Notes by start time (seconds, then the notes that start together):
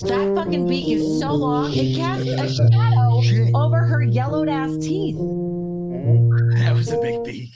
0.02 G3
0.45 F3
0.82 D#3
1.28 D3
1.73 C3
2.57 A#2
4.27 D#3
5.18 F3
6.03 A#2
6.86 A#3